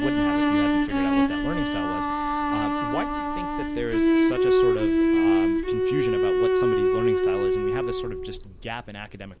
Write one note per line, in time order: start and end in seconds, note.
0.00 0.87 D4
0.90 1.28 C#4
1.28 3.89 D4
3.92 4.33 E4
4.33 4.76 F#4
4.78 5.63 E4
5.63 8.35 F#4